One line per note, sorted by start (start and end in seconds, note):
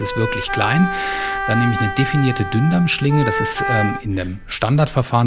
0.00 0.46 B4
0.46 3.08 G4
3.08 3.55 A4
3.55 4.03 G4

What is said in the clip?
ist wirklich klein. Dann nehme ich eine definierte Dünndarmschlinge. Das ist ähm, in dem Standardverfahren,